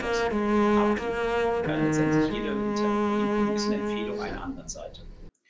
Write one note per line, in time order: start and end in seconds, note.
0.00 0.31 A#3
0.31 0.97 G#3
0.97 1.63 A#3
1.66 2.29 D#3
2.29 4.27 G#3